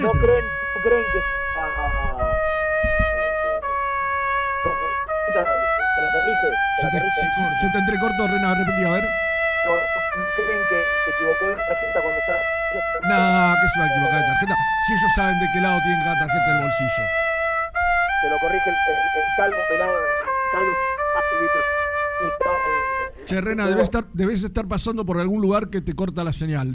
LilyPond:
\new Staff \with { instrumentName = "trumpet" } { \time 4/4 \tempo 4 = 83 cis''2. dis''4~ | dis''4 cis''2 dis''8 e''8 | fis''4 g''2 fis''4 | e''2 d''2 |
e''2 f''4 g''4 | a''4 g''4. f''8 e''4~ | e''8 f''8 g''2 dis''8 d''8 | c''4 d''2 c''4 | }